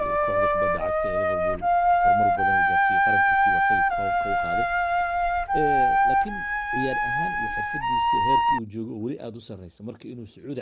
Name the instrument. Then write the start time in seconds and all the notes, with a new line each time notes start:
flute
0.00 D5
0.78 D#5
1.61 F5
2.37 G5
3.90 F5
5.47 G5
6.26 G#5
7.81 A#5